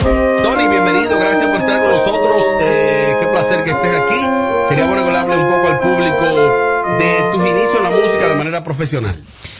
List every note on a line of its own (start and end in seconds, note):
0.00 0.53 C4
0.00 0.53 G4
0.00 0.53 C5
0.00 0.54 D#5
0.53 1.05 D4
0.53 1.03 F4
0.53 1.58 A#4
0.53 1.07 F5
1.03 3.66 D#4
1.03 1.59 G5
1.09 1.33 D#4
1.33 1.57 D4
1.57 1.84 C4
1.57 2.10 C5
1.57 1.97 G#5
1.85 2.12 A#3
1.97 2.10 G5
2.10 2.38 G#3
2.10 2.62 C#5
2.10 2.65 A#5
2.38 2.64 G3
2.62 3.69 G#3
2.62 3.67 C5
2.62 3.67 G#5
3.67 4.20 C#4
3.67 4.75 F4
3.67 4.21 G#4
3.67 4.20 F5
4.20 4.47 C4
4.20 4.73 C#5
4.20 5.26 G5
4.49 4.75 A#3
4.73 5.27 C4
4.73 5.26 E4
4.73 6.84 C5
5.26 5.78 F4
5.26 5.80 F4
5.26 5.80 G#5
5.78 6.08 C4
5.78 6.31 E4
5.78 6.33 G5
6.10 6.34 A#3
6.32 6.85 A3
6.32 7.90 F4
6.32 6.83 F5
6.83 7.38 F3
6.83 7.35 A4
6.83 7.36 D#5
7.35 7.90 A#3
7.35 8.41 A#4
7.35 7.89 D5
7.89 8.16 A3
7.89 8.42 G4
7.89 8.41 D#5
8.18 8.42 G3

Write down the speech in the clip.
Tony, bienvenido, gracias por estar con nosotros. Eh, qué placer que estés aquí. Sería bueno que le hable un poco al público de tus inicios en la música de manera profesional.